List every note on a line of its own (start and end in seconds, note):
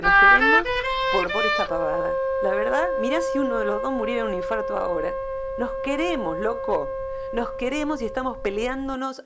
0.02 0.39 G4
0.39 0.61 A4
0.65 0.83 B4
0.83 1.25 C5
1.28 1.68 D5
1.68 8.91 C5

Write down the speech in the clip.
nos queremos por, por esta pavada. La verdad, mirá si uno de los dos muriera de un infarto ahora. Nos queremos, loco. Nos queremos y estamos peleándonos